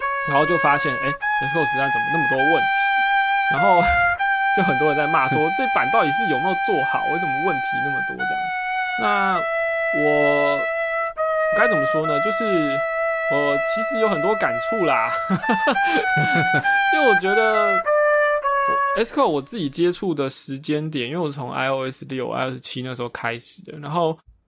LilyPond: \new Staff \with { instrumentName = "trumpet" } { \time 4/4 \tempo 4 = 101 cis''2 gis''2 | g''2 f''4 g''4~ | g''1~ | g''4.~ g''16 fis''2 e''16~ |
e''2~ e''8. dis''4~ dis''16~ | dis''16 e''2.~ e''8.~ | e''2 a''8 g''8 fis''4 | g''4 fis''8 e''8 d''4 cis''4 | }